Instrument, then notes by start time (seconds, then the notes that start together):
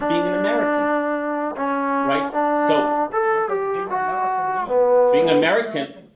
trombone
0.00 D4
1.56 C#4
2.32 D4
3.12 A4
3.49 G4
3.90 F#4
4.67 B3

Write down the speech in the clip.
being an American. Right? So, What- What does being American mean? being Christian American,